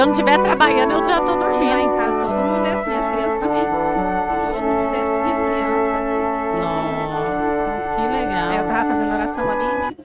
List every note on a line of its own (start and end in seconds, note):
0.00 0.58 G3
0.00 0.28 D4
0.00 0.56 B4
0.00 0.59 B4
0.29 0.57 F#4
0.56 1.12 A3
0.56 1.13 E4
0.56 0.87 A4
0.56 1.12 C#5
0.88 1.15 G4
1.12 1.97 B3
1.12 2.82 D4
1.12 2.28 F#4
1.12 2.24 D5
2.00 2.27 A3
2.24 2.84 G3
2.24 2.85 B4
2.24 3.38 E5
2.84 3.39 A3
2.84 3.42 C#4
2.84 9.37 A4
3.39 3.68 D3
3.39 4.54 D4
3.39 4.53 F#5
3.69 3.95 E3
3.95 4.23 F#3
4.26 4.54 D3
4.53 7.09 A3
4.53 7.07 C#4
4.53 7.07 E5
7.07 8.78 D3
7.07 9.90 D4
7.07 9.34 F#5
8.78 9.34 D4
9.34 9.90 B3
9.34 9.90 B4
9.34 9.90 G#5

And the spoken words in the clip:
eu não estiver trabalhando, eu já tô E lá em dormindo. casa todo mundo é assim, as crianças também. Todo mundo é assim, as crianças. Nossa, que Aí eu legal. tava fazendo oração ali, né?